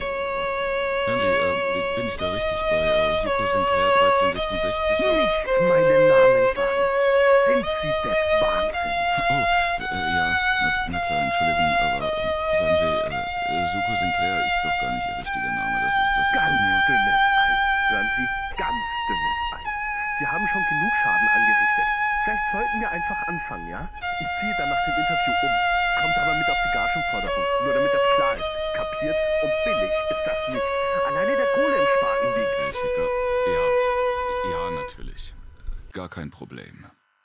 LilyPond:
\new Staff \with { instrumentName = "violin" } { \time 4/4 \tempo 4 = 55 cis''2 dis''4 cis''4 | dis''4 c''4 cis''4 dis''4 | f''4 fis''4 f''4 dis''4 | f''2 g''2~ |
g''4 ais''4 gis''2~ | gis''2 f''2~ | f''4 cis''4 dis''2 | cis''2 b'2 | }